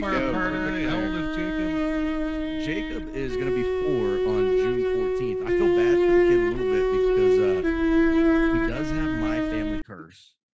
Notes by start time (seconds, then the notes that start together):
0.00 D#4
3.28 F#4
5.45 F4
6.56 F#4
7.63 E4
8.73 D#4